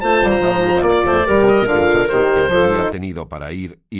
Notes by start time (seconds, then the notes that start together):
0.00 A3 F4 C5 A5
0.23 G3
0.30 A#5
0.39 F3
0.82 A#3 D5
1.05 A3 C5
1.24 G3 G4 A#4
1.47 D#5
1.65 D3 F4 F5
2.08 D#3 G4 C5
2.48 F3 F4 A4
2.75 D#4